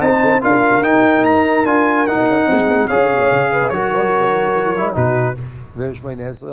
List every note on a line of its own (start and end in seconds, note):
0.00 0.42 C4
0.00 0.41 D#4
0.00 0.42 C5
0.00 0.41 A5
0.41 0.82 D4
0.41 0.82 F4
0.41 2.49 A#4
0.41 0.83 F5
0.82 1.65 D#4
0.82 1.66 D#4
0.82 1.24 G5
1.24 1.65 A#5
1.65 2.06 D4
1.65 2.07 F4
1.65 2.06 G#5
2.06 2.46 D#4
2.06 2.89 D#4
2.06 2.87 F#5
2.46 2.87 C4
2.46 2.87 G#4
2.87 3.30 C#4
2.87 3.72 G#4
2.87 3.49 C#5
2.87 3.69 F5
3.31 3.71 C#3
3.52 3.72 B4
3.69 4.95 F#3
3.69 4.76 F#4
3.69 4.95 A#4
3.69 4.93 C#5
4.76 4.93 E4
4.93 5.37 B2
4.93 5.34 D#4
4.93 5.36 F#4
4.93 5.37 B4